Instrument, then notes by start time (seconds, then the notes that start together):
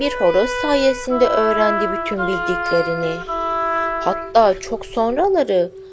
oboe
0.00 B4
1.09 E4
2.16 F4
3.26 E4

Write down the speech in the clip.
bir horoz sayesinde öğrendi bütün bildiklerini. Hatta çok sonraları